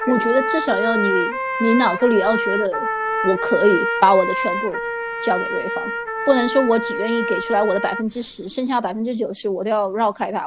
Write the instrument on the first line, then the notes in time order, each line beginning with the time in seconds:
trumpet
0.00 A4
0.67 A#4
1.31 C5
2.00 A#4
2.72 A4
3.36 A#4
4.02 C5
4.73 A#4
6.06 A4
6.71 A#4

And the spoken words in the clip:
我觉得至少要你。你脑子里要觉得我可以把我的全部交给对方，不能说我只愿意给出来我的百分之十，剩下百分之九十我都要绕开他。